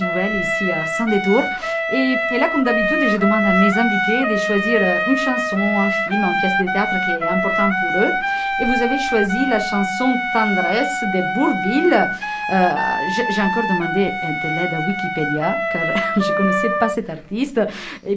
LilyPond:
\new Staff \with { instrumentName = "trumpet" } { \time 4/4 \tempo 4 = 113 e''2 fis''4 e''4~ | e''4 dis''4 e''4 fis''4 | dis''2~ dis''8 e''4 g''8~ | g''8 fis''4 e''4 fis''4 g''8~ |
g''4. fis''2~ fis''8~ | fis''2. gis''4 | a''2 fis''2~ | fis''4 e''4. d''4. | }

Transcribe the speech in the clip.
nouvelles ici à Saint-Détour. Et, là, comme d'habitude, je demande à mes invités de choisir euh, une chanson, un film, une pièce de théâtre qui est important pour eux. Et vous avez choisi la chanson Tendresse de Bourville. Euh, j'ai encore demandé de l'aide à Wikipédia, car je connaissais pas cet artiste. Et